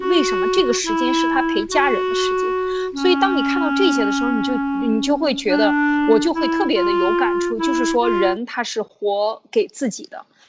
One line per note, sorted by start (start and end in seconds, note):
0.00 0.81 F#4
0.83 1.67 E4
1.68 2.92 F#4
2.92 5.44 C#4
5.46 6.30 D4
6.31 6.71 E4
6.71 7.55 F4
7.55 7.97 E4
7.99 8.37 F4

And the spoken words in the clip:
为什么？这个时间是他陪家人的时间。所以当你看到这些的时候，你就你就会觉得，我就会特别的有感触，就是说人他是活给自己的。